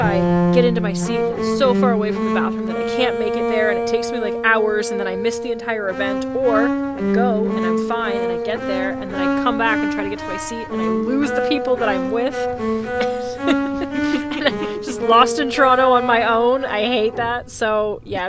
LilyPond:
\new Staff \with { instrumentName = "double bass" } { \time 4/4 \tempo 4 = 112 f2 ais8 a8 g4 | a4 ais2.~ | ais2. c'4 | cis'4 g4 a4 ais4 |
c'4 cis'4 d'4 dis'4 | a4 b4 c'4 b8 a8 | b4 cis'4 d'4 gis4 | ais4 b2. | }